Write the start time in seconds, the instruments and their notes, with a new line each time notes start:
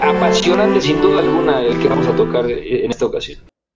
0.00 cello F#3, viola A3, violin A4 C5
0.39 cello G3, viola B3, violin G4
0.46 violin B4
0.63 viola C4
0.82 cello D3, viola D4, violin F#4 A4
1.21 viola C4
1.64 cello E3, viola B3, violin E4 G4